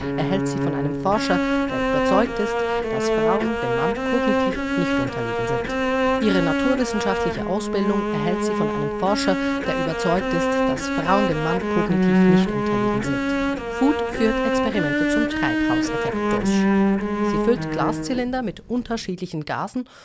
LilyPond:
\new Staff \with { instrumentName = "cello" } { \time 4/4 \tempo 4 = 106 cis2 cis'4 c'4 | ais4 a4 ais4 c'4 | cis'4 ais4 c'4 cis'4 | ais4 gis2. |
cis'4 c'8 ais8 c'4 cis'8 c'8 | ais8 gis8 fis4 gis4 cis'4 | ais4 c'4 d'4 dis'4 | ais8 gis8 g4 gis4 dis4 | }